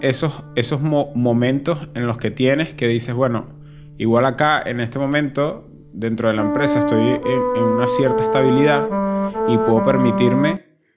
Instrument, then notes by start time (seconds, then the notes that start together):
bassoon
0.00 D3
6.36 D4
7.21 B3
8.04 A3
8.88 G3
9.32 A3
9.74 G3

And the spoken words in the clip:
esos, esos momentos en los que tienes que dices, bueno, igual acá en este momento, dentro de la empresa, estoy en, en una cierta estabilidad y puedo permitirme...